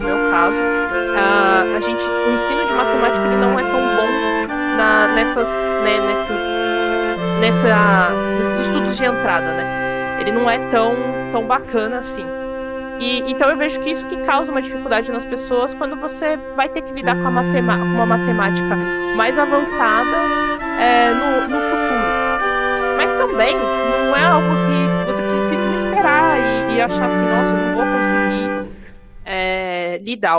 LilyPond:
<<
  \new Staff \with { instrumentName = "clarinet" } { \time 4/4 \tempo 4 = 67 ais'4 c''4 d''4 e''4 | f''8 a''8 g''4 e''4 f''4 | d''2 c''2~ | c''4 g''2.~ |
g''2. a''4~ | a''2 ais''4 a''8 g''8 | f''4 g''8 f''8 e''4 d''4~ | d''4 c''4 d''4 b'4 | }
  \new Staff \with { instrumentName = "oboe" } { \time 4/4 f'2 ais'2 | c''4 d''4 c''2~ | c''4 b'4 g'2~ | g'4 c''2.~ |
c''1~ | c''2 d''4 e''4 | d''2 c''2 | b'4 g'4 a'4 g'4 | }
  \new Staff \with { instrumentName = "clarinet" } { \time 4/4 d'4 f'2 g'4 | f'8 e'8 d'4 g'4 f'4 | a'4 g'8 f'8 e'2~ | e'1~ |
e'2. f'4~ | f'2. e'4 | a'4 g'2 a'4 | g'8 f'8 e'4 d'2 | }
  \new Staff \with { instrumentName = "cello" } { \time 4/4 ais4 a4 ais4 a8 g8 | a4 b4 c'4 a4 | f4 g4 c2~ | c4 c'2.~ |
c'2. f4~ | f4 f'8 e'8 d'4 cis'4 | d'8 c'8 b4 c'4 f4 | g4 c4 fis4 g4 | }
>>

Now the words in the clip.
meu caso, uh, a gente, o ensino de matemática ele não é tão bom na, nessas, né, nessas, nessa, nesses estudos de entrada, né? Ele não é tão, tão bacana assim. E, então eu vejo que isso que causa uma dificuldade nas pessoas quando você vai ter que lidar com, a com uma matemática mais avançada é, no, no futuro. Mas também não é algo que você precisa se desesperar e, e achar assim, nossa, eu não vou conseguir é, lidar.